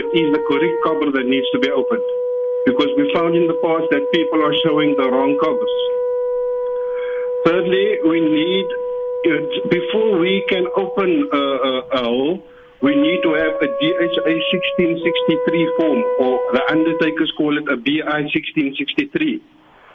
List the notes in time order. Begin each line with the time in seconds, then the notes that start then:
0.00 A#4
1.16 B4
12.80 C#5
15.01 B4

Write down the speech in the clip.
it is the correct cover that needs to be opened. Because we found in the past that people are showing the wrong covers. Thirdly, we need, before we can open uh, uh, a hole, we need to have a DHA 1663 form, or the undertakers call it a BI 1663.